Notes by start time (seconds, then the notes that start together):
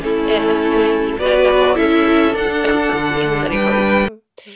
0.00 A3 C#4 E4 A4
1.18 B3 F#4 B4 D5
1.75 C#4 E4 A4 E5
2.32 D4 F#5
2.92 D3
3.50 G3 B4 G5